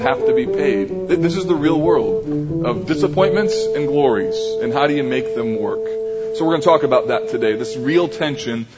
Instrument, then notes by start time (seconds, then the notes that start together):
tuba
0.00 B3
0.19 A3
0.45 G3
0.88 F#3
1.13 E3
1.35 F#3
1.59 D3
1.83 A3
2.24 D3
2.49 E3
2.73 F#3
2.91 D3
3.17 A3